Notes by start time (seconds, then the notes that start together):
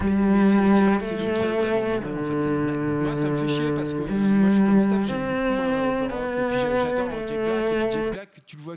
0.00 G3
1.00 A3
2.02 D3
4.09 G3
5.08 C4
6.10 B3
7.10 A3